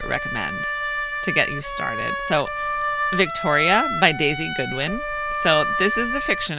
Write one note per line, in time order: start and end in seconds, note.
0.00 1.62 D5
1.62 2.43 C#5
2.45 3.24 D5
3.24 4.04 E5
4.04 4.85 F#5
4.86 6.48 D5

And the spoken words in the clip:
recommend to get you started. So, Victoria by Daisy Goodwin. So, this is the fiction